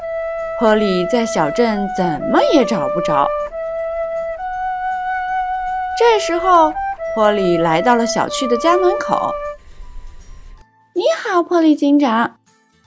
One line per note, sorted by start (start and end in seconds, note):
0.00 1.74 E5
1.74 2.17 F#5
2.19 2.61 E5
2.61 3.48 D5
3.50 4.36 E5
4.36 6.09 F#5
6.09 6.51 E5
6.51 6.73 F#5
6.74 6.95 G5
6.98 8.27 E5
8.27 9.58 D5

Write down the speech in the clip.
波利在小镇怎么也找不着。这时候，波利来到了小趣的家门口。“你好，波利警长。”